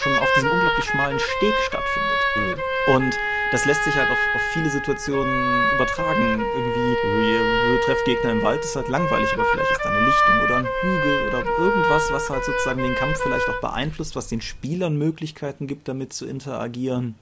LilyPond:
\new Staff \with { instrumentName = "oboe" } { \time 4/4 \tempo 4 = 141 cis''8 c''8 ais'4 gis'8 ais'8 c''4 | cis''2 c''4 gis'4~ | gis'1 | cis''2 c''4 ais'4~ |
ais'1~ | ais'4 c''4 ais'8 c''8 d''4~ | d''4 c''2 ais'4~ | ais'4 b'4 c''4 b'4 | }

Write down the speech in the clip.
auf diesem unglaublich schmalen Steg stattfindet. Mhm. Und das lässt sich halt auf, auf viele Situationen übertragen. Irgendwie, ihr, ihr trefft Gegner im Wald, ist halt langweilig, aber vielleicht ist da eine Lichtung oder ein Hügel oder irgendwas, was halt sozusagen den Kampf vielleicht auch beeinflusst, was den Spielern Möglichkeiten gibt, damit zu interagieren.